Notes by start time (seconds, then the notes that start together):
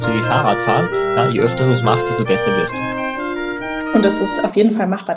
0.00 A#2 D4 F4 A#4
0.20 D#4 C5
0.42 A#3 F4 A#4 D5
0.64 A3
0.89 G3 G4 E5
1.34 F3 C4 A4 F5
1.56 G3 A#4
1.80 A3 F4 C5
2.24 A#3 A#4 D5 G5
2.68 C4 D#4 C5 G#5
2.96 G5
3.15 D4 F4 F5
3.35 A#4
3.59 D#4 G5
3.85 D#5
4.05 A#5
4.28 D4 F4